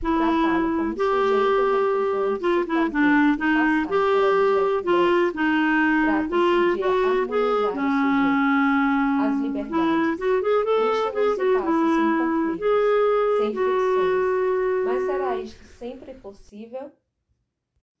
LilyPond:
\new Staff \with { instrumentName = "clarinet" } { \time 4/4 \tempo 4 = 124 e'2 g'2~ | g'4 f'8 e'8 d'4 dis'4 | g'2 f'4 dis'4~ | dis'4 f'4 fis'4 gis'4 |
cis'1 | e'4 fis'8 gis'8 a'4 gis'8 fis'8 | e'2 gis'2 | fis'1 | }